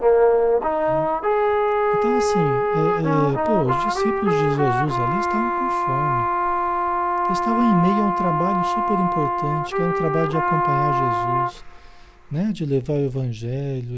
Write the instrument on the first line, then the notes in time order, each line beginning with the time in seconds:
trombone
0.00 A#3
0.62 D#4
1.23 G#4
3.03 C#4
3.35 D#4
3.67 F4
3.95 G4
4.26 G#4
4.57 F#4
4.88 F4
9.71 G4
10.32 F4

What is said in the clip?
Né? Então, assim, é, é, pô, os discípulos de Jesus ali estavam com fome. Estavam em meio a um trabalho super importante, que era um trabalho de acompanhar Jesus, né, de levar o evangelho.